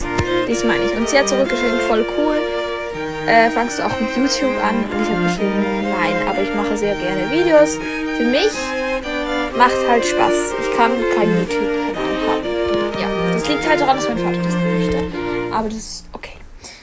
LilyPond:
<<
  \new Staff \with { instrumentName = "violin" } { \time 4/4 \tempo 4 = 123 ais'8 c''8 d''4 dis''4 f''4 | d''2 g''2~ | g''2 f''4 dis''8 f''8~ | f''2 g''2 |
gis''8 g''4 gis''4 g''8 f''8 dis''8~ | dis''8 d''4 c''2 ais'8~ | ais'8 dis''4 d''4 dis''4 f''8~ | f''8 d''8 c''2 ais'4 | }
  \new Staff \with { instrumentName = "violin" } { \time 4/4 f'4 ais'2 c''4 | ais'1 | c''2 f'4 ais'4 | c''4 ais'2.~ |
ais'4. c''4 d''4 c''8~ | c''4 ais'4. a'4 ais'8~ | ais'8 g'8 a'8 ais'2~ ais'8~ | ais'2 a'4 f'4 | }
  \new Staff \with { instrumentName = "viola" } { \time 4/4 d'8 dis'8 f'4 g'4 f'4~ | f'2 dis'2~ | dis'2 d'4 dis'4~ | dis'4 d'4 dis'2~ |
dis'2~ dis'8 d'4 g'8~ | g'8 f'4 g'4 f'8. dis'16 d'8~ | d'8 dis'4 f'4 g'4 gis'8 | f'8 g'8 f'8 dis'16 d'16 dis'4 d'4 | }
  \new Staff \with { instrumentName = "cello" } { \time 4/4 ais,4 ais4 a8 g8 a4 | ais2 dis4 dis'8 d'8 | c'8 ais8 gis8 g8 gis8 f8 g4 | gis4 ais4 dis2 |
dis'4 d'8 c'4 b4 c'8~ | c'8 d'4 dis'8 c'8 f'8 f8 ais8~ | ais8 c'4 ais8 gis8 g8 f8 dis8 | d8 dis8 f2 ais,4 | }
>>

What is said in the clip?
Dich meine ich. Und sie hat zurückgeschrieben, voll cool. Äh, fangst du auch mit YouTube an? Und ich habe geschrieben, nein, aber ich mache sehr gerne Videos. Für mich macht halt Spaß. Ich kann keinen YouTube-Kanal haben. Ja, das liegt halt daran, dass mein Vater das nicht möchte. Aber das ist okay